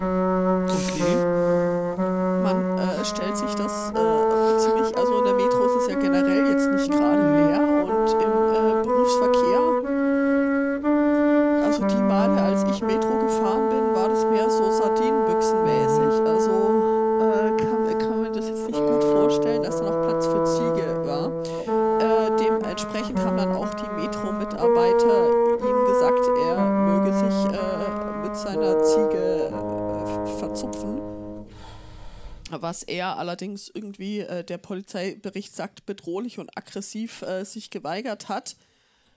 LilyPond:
\new Staff \with { instrumentName = "bassoon" } { \time 4/4 \tempo 4 = 61 fis4 f4 fis4 gis4 | a4 b4 cis'4 d'4 | a4 b4 cis'4 d'4 | g4 a2.~ |
a2. d4 | e2 a4 gis8 fis8 | gis4 ais4 b4 g4 | gis4 dis4 gis,2 | }